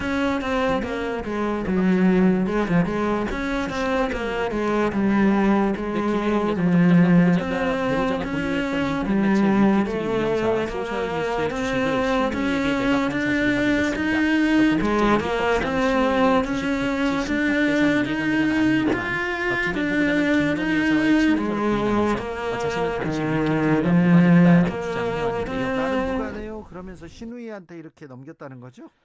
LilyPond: \new Staff \with { instrumentName = "cello" } { \time 4/4 \tempo 4 = 73 cis'8 c'8 ais8 gis8 fis4 gis16 f16 gis8 | cis'8 c'8 ais8 gis8 g4 gis4 | f4 c'4 cis'4 g4 | a4 ais4 c'4 cis'4 |
d'4 dis'4 gis8 ais8 c'4 | cis'4 d'4 dis'4 f'4 | d'4 dis'4 gis4 ais4 | dis4 f4 ais4 c'4 | }